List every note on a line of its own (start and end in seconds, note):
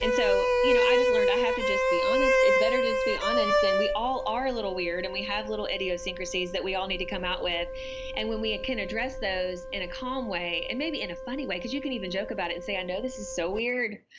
0.00 1.59 B4
1.59 3.19 C5
3.20 4.00 D5
4.00 13.59 C5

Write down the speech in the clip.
And so, you know, I just learned I have to just be honest. It's better to just be honest. And we all are a little weird and we have little idiosyncrasies that we all need to come out with. And when we can address those in a calm way and maybe in a funny way, because you can even joke about it and say, I know this is so weird.